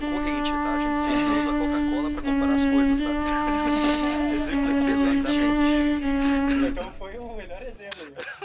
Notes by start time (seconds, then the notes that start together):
0.00 D4
2.23 C#4
2.99 D4
4.50 C#4
5.26 D4
6.01 C#4